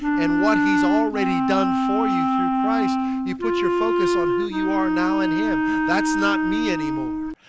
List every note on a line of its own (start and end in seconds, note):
0.00 1.11 D4
1.11 3.37 C4
3.39 4.49 F4
4.49 7.32 D#4